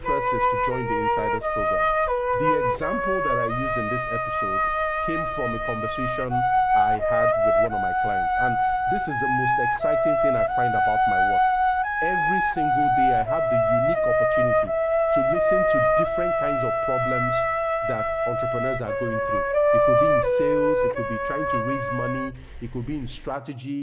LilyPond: \new Staff \with { instrumentName = "flute" } { \time 4/4 \tempo 4 = 86 b'4 ais'4 dis''4 b'4 | cis''4 dis''2.~ | dis''4 fis''4 dis''8 e''8 fis''4~ | fis''4 gis''4 e''4 fis''4~ |
fis''4 gis''4 fis''4 e''4 | dis''4 e''4 dis''4 e''4~ | e''2. cis''4 | d''4 b'4 cis''2 | }